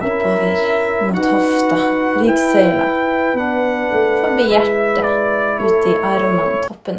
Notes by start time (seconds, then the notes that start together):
0.00 C#4 E4 A#4 E5
1.12 D#4 F#4 B4 F#5
2.26 E4 G5
3.33 B3 D4 F#5
3.91 A3
4.46 G#3 E4 E5
5.02 D5
5.58 A3 A4 C#5
6.13 C#5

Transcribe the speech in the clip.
oppover mot hofta, ryggsøyla, forbi hjertet, ut i armene, toppen